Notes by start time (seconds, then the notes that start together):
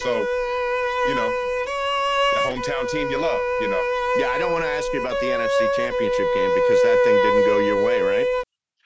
0.00 B4
1.66 C#5
2.55 B4
5.09 C#5
5.90 B4